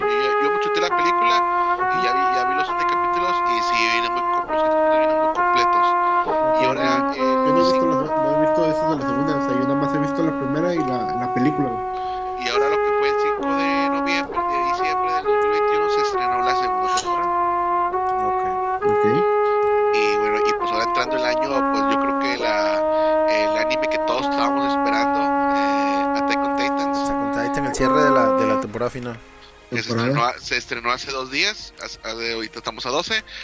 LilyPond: \new Staff \with { instrumentName = "trombone" } { \time 4/4 \tempo 4 = 67 gis'4 f'4 fis'4 f'4~ | f'4 dis'4 f'4 dis'8 cis'8 | c'4 dis'4 cis'2 | fis'2 gis'4 cis'4 |
f'8 fis'8 gis'4 fis'4 f'4 | fis'4 gis'2 f'8 dis'8 | cis'4 dis'2 cis'4~ | cis'2. c'4 | }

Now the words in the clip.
Yo, ya- yo me chuté la película y ya vi, ya vi los siete capítulos y sí, vienen muy, com- los siete capítulos vienen muy completos. Y ahora yo- el Yo no he visto, la- no he visto esos de la segunda, o sea, yo nada más he visto la primera y la, la película. Y ahora lo que fue el 5 de noviembre, de diciembre del 2021 se estrenó la segunda temporada. Ok. Ok. Y bueno, y pues ahora entrando el año, pues yo creo que la el anime que todos estábamos esperando, eh, Attack on Titans, Attack on Titan, el cierre de la, de la temporada final. que se estrenó, se estrenó hace dos días, hace- hace- ahorita estamos a 12,